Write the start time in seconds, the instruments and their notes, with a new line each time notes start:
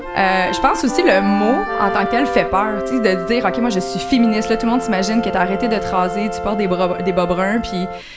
0.00 clarinet F4, bassoon F4, oboe C5, flute A5
0.43 clarinet E4
0.84 bassoon B3, clarinet D4, oboe D5, flute G5
1.22 bassoon G3
1.64 bassoon A3, clarinet G4, flute F5
2.09 bassoon B3
2.47 bassoon C4, oboe C5, flute E5
3.32 bassoon C3
3.69 flute F5
4.12 bassoon F3, clarinet A4